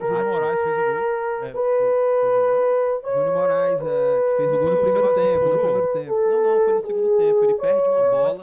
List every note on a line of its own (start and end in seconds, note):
0.00 1.51 A#4
1.54 3.03 B4
3.03 3.79 C#5
3.80 6.07 B4
6.07 6.83 A4
6.84 7.58 G#4
7.58 8.34 C#5